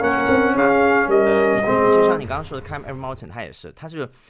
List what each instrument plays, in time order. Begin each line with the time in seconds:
0.00 tuba A#3, trombone C#4, horn A#4, trumpet F#5
0.28 tuba C4
0.54 tuba C#4, horn G#4, trumpet F5
1.07 tuba G3, horn A#4, trumpet D#5
1.64 tuba G#3, trombone C4, horn G#4